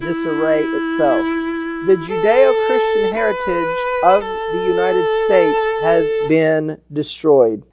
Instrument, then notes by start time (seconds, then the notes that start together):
violin
0.00 E4
2.08 A4
3.15 B4
4.21 A4